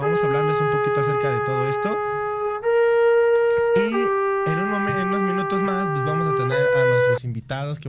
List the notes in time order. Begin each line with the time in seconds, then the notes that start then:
0.01 G#4
2.62 A#4
3.91 G4
6.51 B4